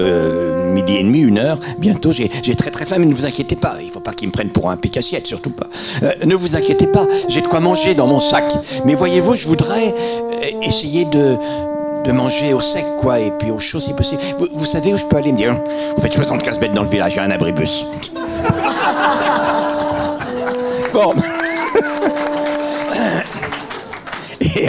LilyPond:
\new Staff \with { instrumentName = "horn" } { \time 4/4 \tempo 4 = 83 c'4. f'2~ f'8~ | f'1~ | f'4 g'4 f'8 dis'8 d'4 | c'4 ais4. a8 d'4~ |
d'2. cis'4 | d'1~ | d'4 e'4 d'2 | b4 e'4 d'2 | }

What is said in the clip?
euh, midi et demi, une heure. Bientôt, j'ai très très faim, mais ne vous inquiétez pas. Il ne faut pas qu'il me prenne pour un pic-assiette, surtout pas. Euh, ne vous inquiétez pas. J'ai de quoi manger dans mon sac. Mais voyez-vous, je voudrais euh, essayer de, manger au sec, quoi, et puis au chaud si possible. Vous, vous savez où je peux aller me dire Vous faites 75 mètres dans le village, il y a un abribus. bon. et